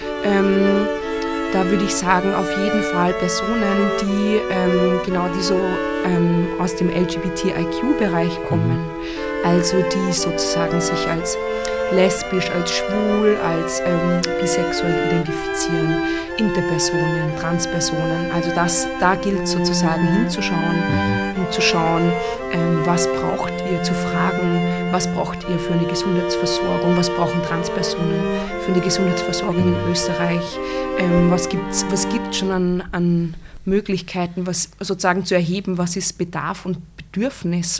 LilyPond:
<<
  \new Staff \with { instrumentName = "violin" } { \time 4/4 \tempo 4 = 59 d''4 e''4 fis''4 e''4 | d''4 cis''4 b'2~ | b'4 c''4 d''8 e''8 f''4~ | f''4 e''4 f''4 g''4 |
a''4 g''2 a''4 | g''4 f''4 e''4 f''4~ | f''4 d''2~ d''8 dis''8 | f''4 d''4 c''4 ais'4 | }
  \new Staff \with { instrumentName = "violin" } { \time 4/4 a'2 d''4 cis''4 | b'4 a'2 gis'4~ | gis'4 a'4 g'4 c''4 | d''4. c''8 b'8 a'8 g'4 |
c''1 | b'4 c''2.~ | c''4 ais'2. | c''4 ais'4 g'2 | }
  \new Staff \with { instrumentName = "viola" } { \time 4/4 fis'4 e'4 a'4. g'8 | fis'4 e'2.~ | e'2 d'4 a'4 | g'2 f'4 e'4 |
f'4 e'2 f'8 e'8 | d'4 a'4 g'4 a'4~ | a'4 f'2 g'4 | f'2 dis'4 d'4 | }
  \new Staff \with { instrumentName = "cello" } { \time 4/4 d'4 cis'4 d'4 a4 | b4 cis'8 d'8 e'2~ | e'4 d'8 c'8 b4 a4 | b4 c'4 d'4 e'4 |
f'4 c'2 f4 | g4 a8 ais8 c'4 f4~ | f4 ais2 a8 g8 | a4 ais4 c'4 g4 | }
>>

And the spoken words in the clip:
Ähm, da würde ich sagen, auf jeden Fall Personen, die ähm, genau die so ähm, aus dem LGBTIQ-Bereich kommen. Mhm. Also die sozusagen sich als lesbisch, als schwul, als ähm, bisexuell identifizieren, Interpersonen, Transpersonen. Also das, da gilt sozusagen hinzuschauen mhm. und zu schauen, ähm, was braucht ihr, zu fragen, was braucht ihr für eine Gesundheitsversorgung, was brauchen Transpersonen für eine Gesundheitsversorgung mhm. in Österreich, ähm, was gibt es was gibt's schon an, an Möglichkeiten, was sozusagen zu erheben, was ist Bedarf und Bedürfnis.